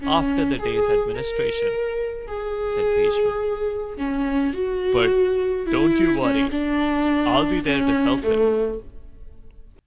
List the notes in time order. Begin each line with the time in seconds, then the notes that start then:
0.00 C#4
0.59 G#4
1.14 A#4
2.27 G#4
3.97 C#4
4.53 F#4
5.66 E4
6.21 C#4
6.51 D4
7.65 C#4
8.23 A3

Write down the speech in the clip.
after the day's administration, said Bhishma. But don't you worry, I'll be there to help him.